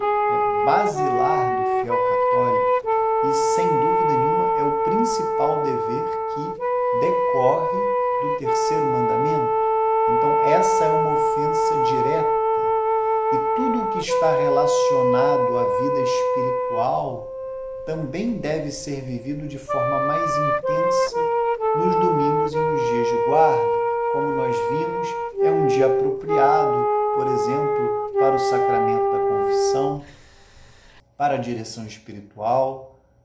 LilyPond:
\new Staff \with { instrumentName = "saxophone" } { \time 4/4 \tempo 4 = 64 gis'4 fis'4 b'4 a'4~ | a'2. b'4~ | b'4 a'2.~ | a'2. b'4~ |
b'2 c''2~ | c''4 d''4 c''8 ais'8 a'4 | ais'2. g'4 | gis'2 g'2 | }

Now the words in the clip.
é, basilar do fiel católico e, sem dúvida nenhuma, é o principal dever que decorre do terceiro mandamento. Então, essa é uma ofensa direta. E tudo o que está relacionado à vida espiritual também deve ser vivido de forma mais intensa nos domingos e nos dias de guarda. Como nós vimos, é um dia apropriado, por exemplo, para o sacramento da confissão, para a direção espiritual,